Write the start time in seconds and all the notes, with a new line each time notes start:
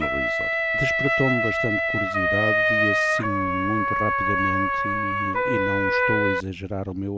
0.00 E5
2.13 D#5
3.21 C#5
5.34 B4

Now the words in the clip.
Despertou-me bastante curiosidade e assim, muito rapidamente, e, e não estou a exagerar o meu